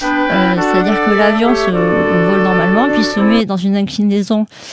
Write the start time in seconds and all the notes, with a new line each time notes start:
0.00 B3 D4 B4 G5
0.26 C#4 E4
0.54 D4 F#4 A4 F#5
0.84 A4 D5
1.16 A3 E5
1.43 G4 C#5
1.70 D3 F#4 A4 D5
2.85 D4
3.16 C4 E4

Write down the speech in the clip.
Euh, c'est-à-dire que l'avion se vole normalement, puis se met dans une inclinaison